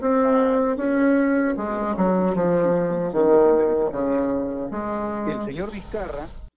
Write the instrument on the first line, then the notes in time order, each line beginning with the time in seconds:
bassoon
0.00 C4
0.76 C#4
1.56 G#3
1.97 F#3
2.34 F3
3.12 D#3
3.91 C#3
4.70 G#3